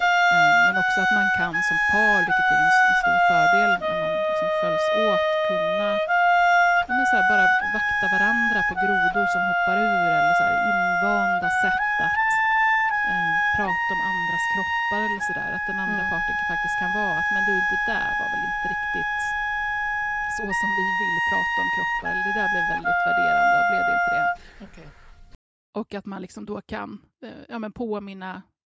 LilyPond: \new Staff \with { instrumentName = "clarinet" } { \time 4/4 \tempo 4 = 79 f''4 fis''4 gis''4 fis''4 | f''4 dis''2. | f''4 fis''4 gis''4. fis''8 | f''2. fis''8 gis''8 |
a''4 gis''4 ais''2 | gis''1~ | gis''2. ais''4~ | ais''4 gis''4 f''2 | }